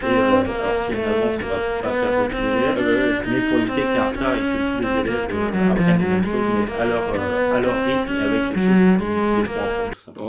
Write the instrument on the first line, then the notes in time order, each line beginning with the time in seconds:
cello
0.01 C4
0.45 A#3
0.93 A3
1.42 A#3
1.84 B3
2.32 C4
2.77 D4
3.24 D#4
3.68 C4
4.15 C#4
4.82 C4
5.06 A#3
5.31 G#3
5.53 F#3
5.78 F3
6.00 F#3
6.24 G#3
6.67 A#3
7.16 B3
7.64 C4
8.07 C#4
8.54 F#3
8.99 G#3
9.46 A#3